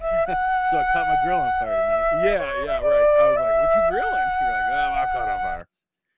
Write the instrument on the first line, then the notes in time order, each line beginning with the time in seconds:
flute
0.00 E5
0.25 F#5
1.65 E5
2.37 C#5
2.66 E5
2.81 D5
3.36 E5
3.90 F#5